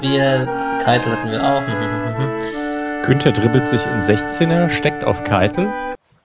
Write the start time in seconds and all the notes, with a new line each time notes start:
0.00 C#4 F4 G#4 G#5
0.24 C4 D#4
0.44 A#3 C#4 A#4 G5
0.84 G#3 D#4 C5 G#5
1.27 C#4 G#4 E5
1.68 B3 D4
2.12 A3 E4 A4
2.50 D4 F#5
3.37 D3
5.14 D4
5.53 B3 B4 G5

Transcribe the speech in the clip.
wir, Keitel hatten wir auch. Günther dribbelt sich in 16er, steckt auf Keitel